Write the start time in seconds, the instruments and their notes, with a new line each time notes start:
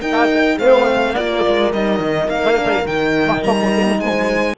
0.00 cello D#4, horn D#4 A#4, violin G5
0.58 cello A3, horn C4 C5, violin F5
1.14 cello A#3, horn F4 A#4, violin D5
1.46 cello G#3
1.72 cello G3, horn D#4, violin D#5
1.99 cello D#3
2.28 cello A#3, violin F5
2.55 horn D4
2.85 cello D#3, horn D#4, violin G5
3.42 cello G3, violin A#5
3.99 cello G#3, horn C5, violin G#5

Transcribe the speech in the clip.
em casa, eu, Adriano e meus filhos. E falei para eles, nós só podemos dormir